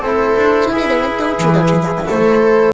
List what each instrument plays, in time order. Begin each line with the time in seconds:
0.00 double bass C4, trombone E4, viola A4, flute C5
0.36 double bass D4
0.71 double bass E4, viola G#4, flute B4
1.38 double bass E3
2.06 double bass A3, viola A4, flute C5